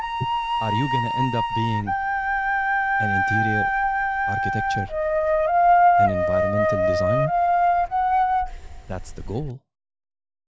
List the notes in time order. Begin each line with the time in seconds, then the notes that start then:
0.00 A#5
1.85 G5
4.88 D#5
5.47 F5
6.07 D#5
7.26 F5
7.88 F#5